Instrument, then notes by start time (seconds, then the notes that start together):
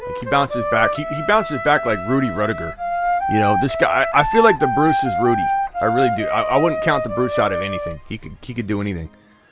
flute
0.00 B4
0.25 C5
0.49 D5
0.94 E5
2.77 F5
3.19 G5
3.67 E5
4.12 A5
4.59 G5
5.04 F5
5.23 G5
5.73 F5
6.17 D#5
7.07 D5